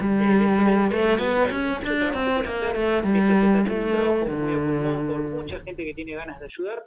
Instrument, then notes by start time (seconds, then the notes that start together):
cello
0.00 G3
0.91 A3
1.18 B3
1.50 C#4
1.84 D4
2.13 C4
2.44 A#3
2.75 A3
3.03 G3
3.68 A3
4.26 D3